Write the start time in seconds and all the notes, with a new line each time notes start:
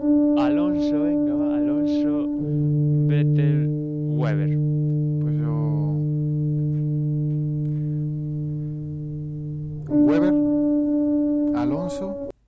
0.00 D4
2.39 D3
9.90 D4
11.68 C#4